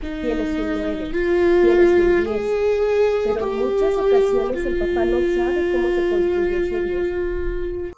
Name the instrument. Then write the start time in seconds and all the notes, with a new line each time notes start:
viola
0.02 D#4
1.13 F4
2.25 G#4
3.40 G4
4.53 F4